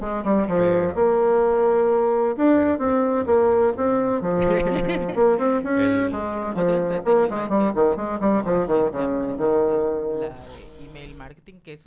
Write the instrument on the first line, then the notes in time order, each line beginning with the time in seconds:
bassoon
0.00 G#3
0.23 G3
0.47 F3
0.94 A#3
2.37 D4
2.78 C4
3.26 A#3
3.76 C4
4.21 F3
5.15 A#3
5.38 C4
5.63 C#4
6.11 G#3
6.55 F3
7.04 A#3
7.29 G#3
7.49 G3
7.74 D#3
7.96 G#3
8.19 G3
8.44 F3
8.67 D#3
8.91 C#3
9.37 D#3